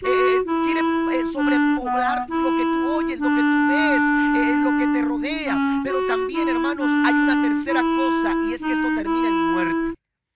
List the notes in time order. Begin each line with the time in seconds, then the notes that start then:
0.02 F#4
0.44 E4
1.35 D4
1.81 B3
2.28 E4
3.17 D4
5.42 C#4
5.85 F#4
6.31 E4
6.76 D4
7.65 E4
8.59 D#4
9.02 E4